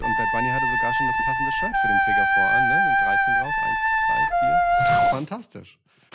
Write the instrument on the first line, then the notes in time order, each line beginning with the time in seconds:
flute
0.01 A5
1.72 G5
3.43 A5
4.29 F5